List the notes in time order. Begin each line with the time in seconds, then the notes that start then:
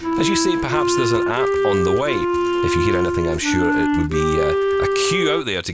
0.00 E4
0.68 F4
1.35 G4
2.05 F4
3.41 D4
4.09 G4